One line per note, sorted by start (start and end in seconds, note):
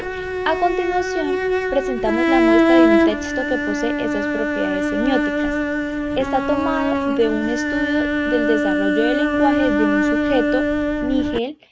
0.00 2.05 F#4
2.05 3.08 E4
3.08 6.19 D4
6.21 7.20 C#4
7.20 11.34 D4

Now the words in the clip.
A continuación, presentamos la muestra de un texto que posee esas propiedades semióticas. Está tomado de un estudio del desarrollo del lenguaje de un sujeto, Nigel,